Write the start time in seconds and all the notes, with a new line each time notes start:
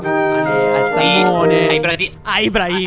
0.00 D#3 D#4 G4 G5
0.44 G#3 C5 F5
0.90 A#3 D4 A#4
1.15 G#4
1.34 D#3 G4 D#5
1.40 A#3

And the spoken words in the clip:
alle, al salmone, sì, ai, prati, ai, Ibrahim.